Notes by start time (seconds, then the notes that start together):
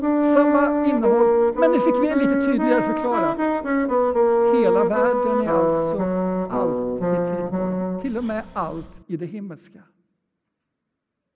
0.00 D4
1.01 A#3
1.54 B3
2.08 C#4
2.57 D#4
3.10 E4
3.37 D#4
3.63 C#4
3.87 B3
4.13 A#3
4.92 B3
5.45 E3
5.97 F#3
6.48 B2
6.99 F3
7.50 F#3